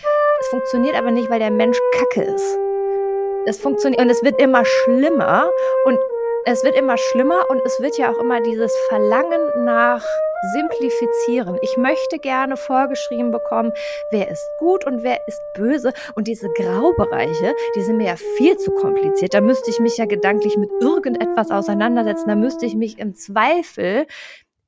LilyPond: \new Staff \with { instrumentName = "horn" } { \time 4/4 \tempo 4 = 84 d''8 c''4. b'4 g'4~ | g'4 gis'8 ais'8 c''4 cis''8 c''8~ | c''8 ais'8 c''2 ais'4 | c''4 d''4 dis''8 f''8 ais'4 |
c''4 d''2.~ | d''2. ais'4~ | ais'4. gis'8 g'4 c''8 ais'8 | gis'4 g'8 f'8 e'2 | }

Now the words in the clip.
Es funktioniert aber nicht, weil der Mensch kacke ist. Es funktioniert und es wird immer schlimmer und es wird immer schlimmer und es wird ja auch immer dieses Verlangen nach simplifizieren. Ich möchte gerne vorgeschrieben bekommen, wer ist gut und wer ist böse. Und diese Graubereiche, die sind mir ja viel zu kompliziert. Da müsste ich mich ja gedanklich mit irgendetwas auseinandersetzen. Da müsste ich mich im Zweifel